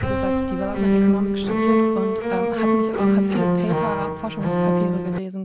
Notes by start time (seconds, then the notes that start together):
0.01 C4
0.74 G3
1.49 A3
2.21 A#3
2.57 A3
2.96 G3
3.35 F3
3.71 D#3
4.43 F3